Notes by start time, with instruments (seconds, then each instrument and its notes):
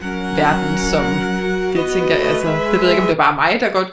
0.00 cello F#3, viola C#4, violin A#4 F#5
1.41 viola F#4
1.73 cello B3, violin B4 D#5
2.08 cello A3
2.44 cello G#3, viola G#4, violin E5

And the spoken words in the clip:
verden, som det tænker jeg, altså, det ved jeg ikke, om det er bare mig, der godt